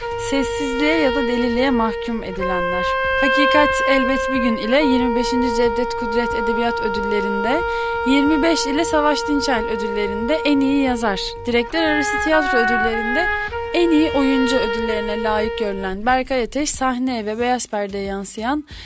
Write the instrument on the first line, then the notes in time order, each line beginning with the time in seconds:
oboe
0.00 A#4
2.39 C5
4.79 A#4
11.73 G#4
12.31 F#4
12.90 G#4
13.51 A#4